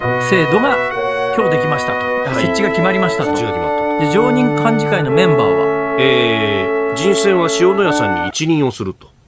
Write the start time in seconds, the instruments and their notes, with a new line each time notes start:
0.00 tuba B2, trombone F#4, horn B4, trumpet D#5
0.48 tuba B3
0.69 trumpet E5
0.90 tuba A#3, horn C#5, trumpet F#5
1.38 tuba B3, horn B4, trumpet D#5
2.28 tuba C4, trombone E4, horn A4, trumpet E5
2.78 tuba C#4
3.22 tuba D4, trombone D4, trumpet F#5
4.12 tuba D3
5.07 tuba A3, trombone C#4, trumpet E5
7.82 trombone D4, tuba D4, trumpet F#5